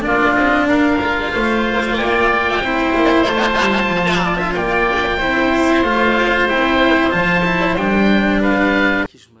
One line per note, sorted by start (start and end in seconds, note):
0.00 0.35 A#3
0.00 0.97 D4
0.00 0.67 F4
0.00 0.34 D5
0.34 0.67 C4
0.34 0.66 D#5
0.67 1.31 D4
0.67 1.32 A#4
0.67 1.96 F5
1.01 2.62 F4
1.34 1.97 A3
1.34 1.97 C5
1.96 2.59 A#3
1.96 2.62 D5
1.96 3.25 G5
2.59 2.91 C4
2.59 3.25 E4
2.59 4.24 C5
2.95 3.27 A#3
3.25 3.59 A3
3.25 5.18 F4
3.25 4.55 A5
3.59 3.89 G3
3.89 4.54 F3
4.24 4.36 D5
4.36 4.52 E5
4.55 5.21 A#3
4.55 5.17 D5
4.55 5.83 G5
5.17 5.83 C4
5.17 5.84 E4
5.17 8.40 C5
5.83 6.48 A3
5.83 6.48 F4
5.83 6.47 F5
6.48 7.13 C4
6.48 7.10 E4
6.48 7.11 G5
7.10 7.76 F3
7.10 7.42 F4
7.10 7.75 A5
7.45 7.77 E4
7.76 9.05 G3
7.76 9.06 D4
7.76 8.41 G5
8.40 9.05 B4
8.40 9.06 F5